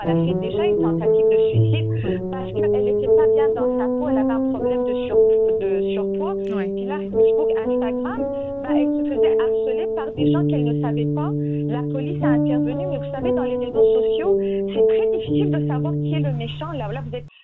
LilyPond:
\new Staff \with { instrumentName = "tuba" } { \time 4/4 \tempo 4 = 118 e8 fis8 gis8 e8 a4 a,4 | fis4 gis4 a4 b4 | c'4 b4 a4 g4~ | g2 a4 b4 |
cis'4 d'4 a2 | d1 | d'4 cis'4 b4 a4 | g4 a4 d2 | }